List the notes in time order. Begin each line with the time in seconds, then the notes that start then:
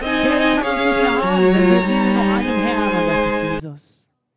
0.00 C4 D#4 D#5 G#5
0.60 C#4 G#4 C#5 F5
1.21 F#3 F#4 A#5
1.54 F4
1.81 G3 D#4
2.39 G#3 C5 G#5